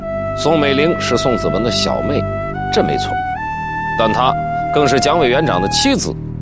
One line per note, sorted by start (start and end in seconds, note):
0.00 2.53 E5
2.53 3.35 F#5
3.35 4.19 A5
4.23 5.28 F5
5.29 5.92 G#5